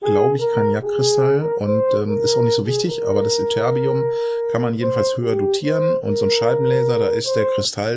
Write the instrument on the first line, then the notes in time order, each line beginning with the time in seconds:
horn
0.01 G#4
0.38 A#4
0.82 G#4
1.40 A#4
1.64 C5
2.06 A#4
2.65 G#4
2.87 A#4
4.79 C5
5.21 G4
5.63 C5
6.02 A#4
7.24 C5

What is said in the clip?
glaube ich, kein Jagdkristall und ähm, ist auch nicht so wichtig, aber das Ytterbium kann man jedenfalls höher dotieren und so ein Scheibenlaser, da ist der Kristall